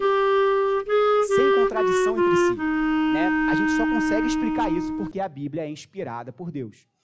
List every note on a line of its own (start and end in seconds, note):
0.00 0.85 G4
0.85 1.27 G#4
1.27 1.70 G4
1.72 2.13 F#4
2.13 2.55 F4
2.55 5.10 D#4